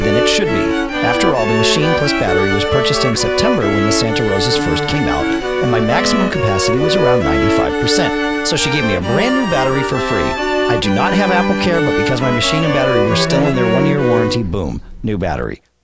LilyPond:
<<
  \new Staff \with { instrumentName = "violin" } { \time 4/4 \tempo 4 = 133 d''4 e''8 fis''8 g''4 a''4 | g''4 fis''4 e''4 d''4 | e''4 fis''2.~ | fis''4 e''4 cis''4 d''4 |
e''4 fis''2 g''4 | ais''2 a''2 | g''2 fis''4 e''4 | d''4 cis''8 d''16 e''16 cis''4 b'4 | }
  \new Staff \with { instrumentName = "violin" } { \time 4/4 a'2 d''4 cis''4 | d''8 e''8 a'8 d''4 cis''8 b'4 | a'1 | d''2 cis''4 b'4 |
a'2. ais'8 c''8 | d''4 c''8 ais'8 e''4 d''4 | b'2 a'4 b'8 cis''8~ | cis''8 b'4 ais'16 gis'16 ais'4 fis'4 | }
  \new Staff \with { instrumentName = "viola" } { \time 4/4 fis'4 e'4 d'8 e'8 fis'4~ | fis'8 e'8 fis'16 g'16 a'4 g'8 fis'4 | e'4 d'2~ d'8 e'8 | fis'4 b4 fis'2 |
e'4 d'2. | g'2. fis'4 | d'2.~ d'8 cis'8 | d'8 fis'8 g'8 cis'8 fis'8 e'8 dis'4 | }
  \new Staff \with { instrumentName = "cello" } { \time 4/4 d'4 cis'4 b4 a4 | b8 cis'8 d'4 a4 b4 | cis'4 d'4 d4 d'8 cis'8 | b8 a8 gis4 ais4 b4 |
cis'4 d'2 ais8 a8 | g8 f'8 dis'8 d'8 c'4 d'4 | g2 d'4 gis8 ais8 | b4 e4 fis4 b,4 | }
>>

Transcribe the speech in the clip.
than it should be. After all, the machine plus battery was purchased in September when the Santa Rosas first came out, and my maximum capacity was around 95%. So she gave me a brand new battery for free. I do not have Apple Care, but because my machine and battery were still in their one year warranty, boom, new battery.